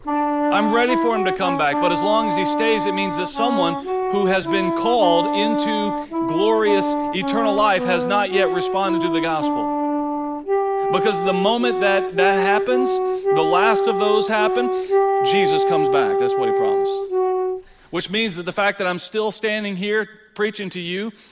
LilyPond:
\new Staff \with { instrumentName = "saxophone" } { \time 4/4 \tempo 4 = 109 d'4. e'8 fis'8 cis'8 d'4~ | d'2 cis'4 fis'4 | e'4 d'2 e'4 | d'4 cis'4 b4 fis'4 |
e'4 d'2 g'4~ | g'4 fis'4 g'4 fis'4 | g'2 fis'4 g'4~ | g'2. fis'4 | }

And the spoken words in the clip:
I'm ready for him to come back, but as long as he stays, it means that someone who has been called into glorious eternal life has not yet responded to the gospel. Because the moment that that happens, the last of those happen, Jesus comes back. That's what he promised. Which means that the fact that I'm still standing here preaching to you,